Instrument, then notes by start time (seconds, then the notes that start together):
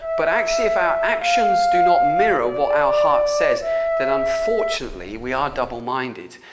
flute
0.00 E5
1.19 F5
2.41 D5
3.59 E5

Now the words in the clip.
but actually, if our actions do not mirror what our heart says, then unfortunately we are double minded.